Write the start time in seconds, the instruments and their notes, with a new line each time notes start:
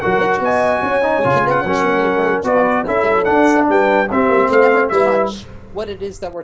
0.00 tuba F#3, trombone F#4, horn A#4, trumpet F#5
0.40 tuba B3, horn D#5, trumpet G#5
0.82 tuba C#4, horn C#5
1.02 trombone D#4
1.24 tuba C#3, trombone F4
1.44 horn B4
1.50 trumpet F#5
1.64 tuba F#3, trombone C#4, horn A#4
2.43 tuba B3, trombone F#4, horn B4, trumpet D5
2.84 tuba C#4, trombone E4, horn A4, trumpet E5
3.24 trombone D4, tuba D4, trumpet F#5
3.68 tuba G3, horn B4, trumpet G5
4.10 tuba C4, trombone C4, horn G4, trumpet E5
4.28 tuba A#3
4.49 tuba A3, horn C5, trumpet F5
4.88 tuba G3, trombone E4, horn B4, trumpet E5